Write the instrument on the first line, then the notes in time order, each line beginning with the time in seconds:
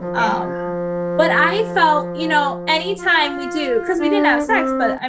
bassoon
0.00 F3
2.97 F4
3.98 D4
4.47 C4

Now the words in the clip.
Yeah. Um, but I felt, you know, anytime we do, because we didn't have sex, but I